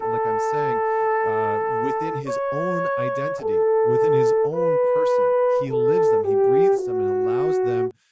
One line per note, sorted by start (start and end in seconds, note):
0.00 2.25 A4
2.25 3.39 C#5
3.41 4.52 A4
4.52 5.66 B4
5.69 6.24 A4
6.24 6.77 G4
6.77 7.90 F#4